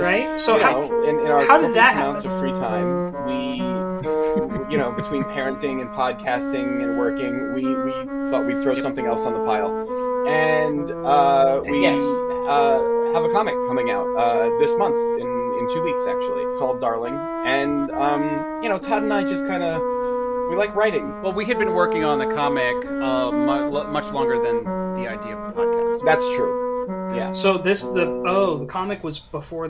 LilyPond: \new Staff \with { instrumentName = "bassoon" } { \time 4/4 \tempo 4 = 67 dis'4 ais4 gis8 fis8 f8 cis8 | fis8 dis8 gis2 cis'4~ | cis'8 c'8 cis'4 a4 b4 | e4 b4 ais4 b4 |
ais4 b2 e'4 | dis'4 cis'4 b4 gis4 | a4 b8 cis'8 d'8 gis8 ais8 fis8 | gis8 ais8 b4 fis4 b,4 | }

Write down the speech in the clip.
right? So how, know, in, in our how did that amounts happen? of free time, we, you know, between parenting and podcasting and working, we we thought we'd throw Yep. something else on the pile, and uh, we Yes. uh, have a comic coming out uh, this month in in two weeks actually called Darling, and um, you know, Todd and I just kind of we like writing. well, we had been working on the comic uh, mu- much longer than the idea of the podcast. That's true. Yeah. so this the oh the comic was before